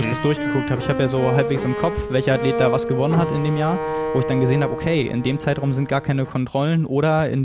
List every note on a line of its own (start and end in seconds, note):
0.00 0.36 D#4
0.36 0.75 D4
0.80 1.16 C4
1.16 1.55 A#3
1.58 2.32 G#3
2.32 3.11 A#3
3.14 6.30 D#3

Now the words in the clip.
ich das durchgeguckt habe. Ich habe ja so halbwegs im Kopf, welcher Athlet da was gewonnen hat in dem Jahr, wo ich dann gesehen habe, okay, in dem Zeitraum sind gar keine Kontrollen oder in